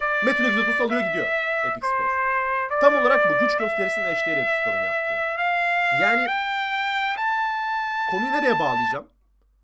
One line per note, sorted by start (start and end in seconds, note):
0.00 0.88 D5
0.89 1.79 E5
1.81 2.70 C5
2.70 3.59 D5
3.59 5.37 E5
5.37 6.26 F5
6.26 7.16 G5
7.16 8.96 A5